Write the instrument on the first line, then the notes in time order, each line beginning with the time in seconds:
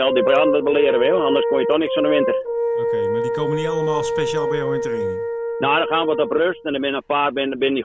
horn
0.00 C5
0.60 A#4
1.83 C5
2.45 A#4